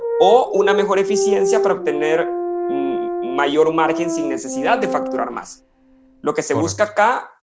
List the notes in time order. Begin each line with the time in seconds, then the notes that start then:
0.00 A#4
0.45 G#4
0.91 G4
1.78 F4
3.58 E4
4.42 C4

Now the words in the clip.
o una mejor eficiencia para obtener mayor margen sin necesidad de facturar más. Lo que se busca acá